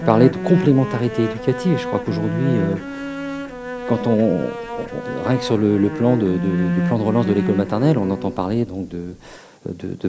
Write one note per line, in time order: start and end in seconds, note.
0.00 0.33 E3
0.33 0.68 F#3
0.69 1.04 G#3
1.04 1.36 A3
1.36 2.06 B3
2.07 2.77 E3
2.79 3.49 C#4
3.49 4.19 B3
4.20 4.88 A#3
4.88 5.55 B3
5.55 6.25 D#3
6.27 6.97 F3
6.97 7.66 F#3
7.67 8.37 B2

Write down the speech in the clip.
parler de complémentarité éducative. Je crois qu'aujourd'hui, euh, quand on, rien que sur le, plan du plan de relance de l'école maternelle, on entend parler donc de,